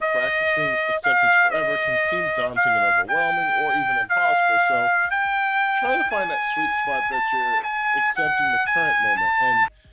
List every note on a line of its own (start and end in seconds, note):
0.00 1.02 D#5
1.03 1.50 F5
1.50 2.52 D#5
2.55 3.06 F5
3.07 4.08 G5
4.08 5.10 F5
5.10 6.10 G5
6.10 7.12 G#5
7.12 7.62 A5
7.63 8.14 G#5
8.15 8.66 F#5
8.66 9.17 G#5
9.17 9.68 A5